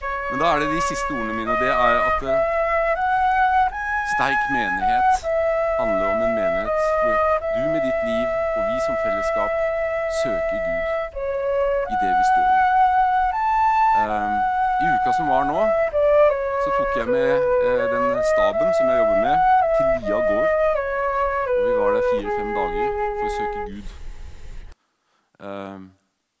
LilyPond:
\new Staff \with { instrumentName = "flute" } { \time 4/4 \tempo 4 = 81 cis''2 dis''4 e''4 | fis''4 gis''4. fis''8 e''4~ | e''4 dis''4 e''2~ | e''2. cis''4 |
fis''2 a''4 fis''4~ | fis''4 e''8 d''8 cis''4 b'4 | cis''8 dis''8 e''4 fis''8 e''8 dis''4 | cis''4 b'4 gis'2 | }